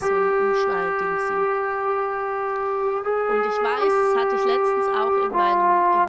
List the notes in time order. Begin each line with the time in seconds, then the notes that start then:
0.01 G4
3.03 G#4
3.78 G4
5.33 F4